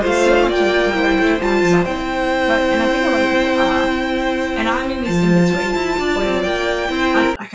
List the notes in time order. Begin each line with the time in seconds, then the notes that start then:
0.00 A3 F4 C5 F5
0.47 A#3 D5 G5
0.93 E4 C5
1.18 A3
1.40 G3 F4 A5
1.62 F3
1.84 C4 E4 G5
5.04 F3 F4 A5
5.53 F4
5.74 E4
5.98 D4 D5
6.23 C4
6.42 A#3 G5
6.88 C4 E4 C5
7.15 A#4